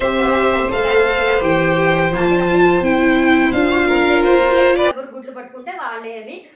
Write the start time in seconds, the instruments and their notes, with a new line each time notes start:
0.00 tuba C4, viola G4, violin C5 E5
0.70 tuba A3, viola A4, violin F5
1.40 tuba E3, viola G4, violin G5
2.11 tuba F3, viola F4, violin A5
2.81 tuba C4, viola E4, violin G5
3.52 tuba D4, viola F4, violin F5
3.87 violin A#4
4.23 tuba F4, violin C5
4.76 violin B4 D5